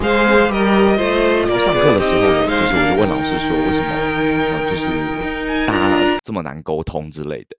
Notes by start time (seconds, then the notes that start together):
0.00 G#3 G#4 C5 F5
0.48 G3 G4 A#4 D#5
0.96 A3 F4 C5
1.48 A#3 A#4 D5
1.73 B3 G#4
1.97 C4 D#4 G4 D#5
2.24 A#3
2.44 G#3 C5 F5
2.72 A#3 D4 A#4
2.97 D#3 D#4 G5
5.22 D#4
5.47 G#5
5.69 D4 F4 A#5